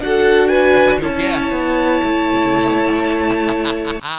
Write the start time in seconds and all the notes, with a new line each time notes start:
0.00 D4 F#4 A4 F#5
0.47 B4 G#5
1.00 C#4 E4 C#5 A5
1.51 B3
2.03 A3